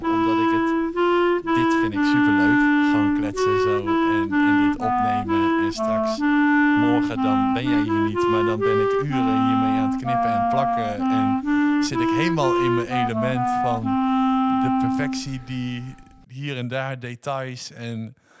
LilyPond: \new Staff \with { instrumentName = "clarinet" } { \time 4/4 \tempo 4 = 126 e'2 f'4 e'4 | d'2. fis'4 | e'4 d'4 b4 e'4 | a4 d'2 c'4 |
d'8 e'8 f'4 g'4 c'4~ | c'4 ais2 c'4 | d'4 e'4 f'4 b8 a8 | b4 c'2. | }